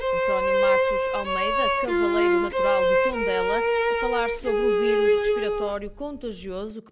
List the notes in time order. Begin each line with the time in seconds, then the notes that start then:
0.00 C5
1.25 C#5
1.87 F4
2.51 C5
3.12 A#4
4.44 G#4